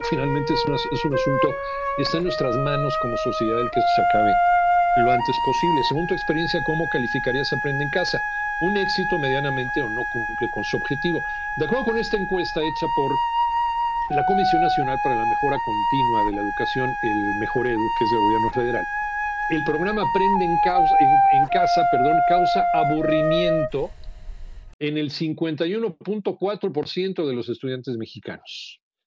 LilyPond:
\new Staff \with { instrumentName = "flute" } { \time 4/4 \tempo 4 = 81 ais'4. c''8 cis''4 dis''4~ | dis''4 f''2 ais''4 | gis''1~ | gis''1~ |
gis''4 ais''2 fis''4 | gis''4 ais''4 gis''2 | ais''4 gis''2 ais''8 gis''8 | g''4 f''2 dis''4 | }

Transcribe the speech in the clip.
Finalmente es, es un asunto, está en nuestras manos como sociedad el que esto se acabe lo antes posible. Según tu experiencia, ¿cómo calificarías Aprende en Casa? ¿Un éxito medianamente o no cumple con su objetivo? De acuerdo con esta encuesta hecha por la Comisión Nacional para la Mejora Continua de la Educación, el Mejor Edu, que es del gobierno federal, el programa Aprende en, en, casa perdón, causa aburrimiento en el 51.4% de los estudiantes mexicanos.